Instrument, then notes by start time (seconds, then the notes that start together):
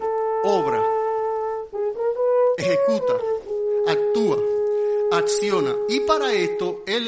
horn
0.00 A4
1.73 G#4
1.95 A#4
2.15 B4
2.59 C#5
2.99 B4
3.19 A4
3.45 G#4